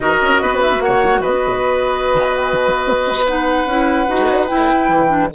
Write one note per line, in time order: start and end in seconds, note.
0.00 0.20 D#4
0.00 3.25 F#4
0.00 0.42 A#4
0.00 0.58 D#5
0.21 0.41 C#4
0.41 0.79 B3
0.41 0.83 B4
0.61 0.81 E5
0.79 1.20 A#3
0.79 1.20 C#5
0.79 1.22 F#5
1.20 3.65 B3
1.20 5.28 B4
1.20 3.26 D#5
3.26 3.68 D#4
3.26 4.46 F#5
3.65 4.06 C#4
3.65 4.06 E4
4.06 4.49 D#4
4.06 4.47 F#4
4.46 5.07 E4
4.46 4.88 E4
4.46 5.28 G5
4.88 5.29 E3
5.07 5.28 D4